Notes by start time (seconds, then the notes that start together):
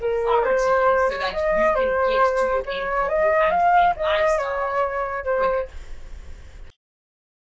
0.00 A#4
0.44 C5
1.09 C#5
1.33 D#5
1.75 C5
2.65 C#5
3.08 D#5
3.50 F5
3.96 D#5
4.38 C#5
5.24 C5